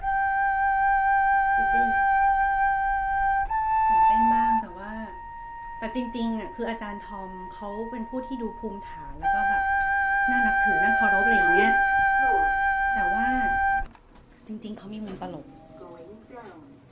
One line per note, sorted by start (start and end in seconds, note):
0.00 3.46 G5
3.48 4.59 A5
4.59 9.21 A#5
9.22 13.83 G5